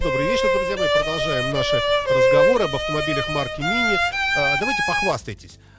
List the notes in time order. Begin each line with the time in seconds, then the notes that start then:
0.00 C5
0.76 D5
1.02 D#5
1.54 D5
2.05 C5
2.55 D#5
3.61 F5
4.12 G5
4.61 G#5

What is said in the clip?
Добрый вечер, друзья мои. Продолжаем наши разговоры об автомобилях марки Мини. Э, давайте похвастайтесь.